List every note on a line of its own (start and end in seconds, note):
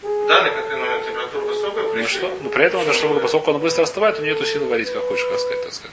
0.02 0.44 G#4
0.44 1.31 A4
1.32 1.72 G#4
1.72 2.05 A4
2.11 2.19 G4
2.19 2.39 F#4
2.39 2.61 G#4
2.62 3.50 A#4
3.52 3.95 B4
3.96 4.82 A4
4.82 5.69 B4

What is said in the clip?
Конкретный момент температура высокая, Ну что? Ну при этом это чтобы, поскольку оно быстро остывает, у нее нету силы варить, как хочешь, как сказать, так сказать.